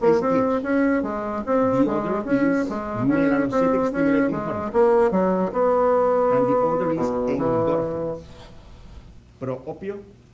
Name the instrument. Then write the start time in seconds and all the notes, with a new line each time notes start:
bassoon
0.00 A#3
0.20 C4
0.62 C#4
1.02 G#3
1.45 C4
1.85 G#3
2.24 C#4
2.69 G#3
3.07 C#4
3.51 C4
3.91 C#4
4.30 G#3
4.72 A#3
5.11 F#3
5.52 B3
6.96 B2
7.37 E3